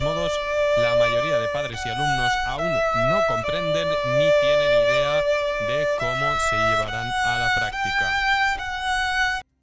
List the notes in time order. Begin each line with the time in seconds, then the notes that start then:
0.00 D5
1.72 F#5
2.58 E5
3.43 D5
5.99 E5
6.87 F#5
7.71 G5
8.58 F#5